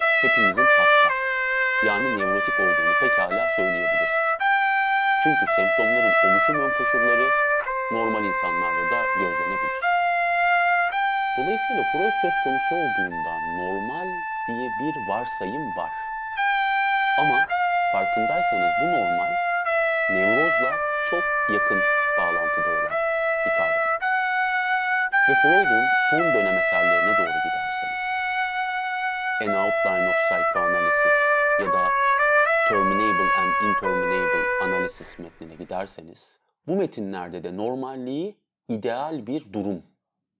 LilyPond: \new Staff \with { instrumentName = "trumpet" } { \time 4/4 \tempo 4 = 55 e''8 d''8 c''4 d''4 e''4 | g''4 e''4 d''4 c''4~ | c''4 f''4 g''2 | a''2. g''4 |
f''2 e''4 d''4~ | d''4 e''4 fis''4 g''8 fis''8 | e''4 fis''2 e''4 | d''4 cis''8 d''16 e''16 cis''4 b'4 | }